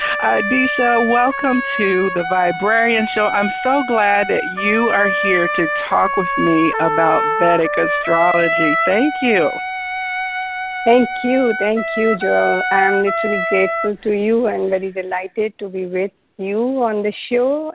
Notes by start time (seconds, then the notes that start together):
0.00 D5
1.30 C#5
2.18 F#5
4.56 D5
5.89 C#5
6.73 A4
7.63 D5
8.03 E5
8.90 F#5
11.75 E5
12.20 F#5
13.05 E5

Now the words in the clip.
uh, Disha, welcome to the Viberarian Show. I'm so glad that you are here to talk with me about Vedic astrology. Thank you. Thank you. Thank you, Joel. I'm literally grateful to you and very delighted to be with you on the show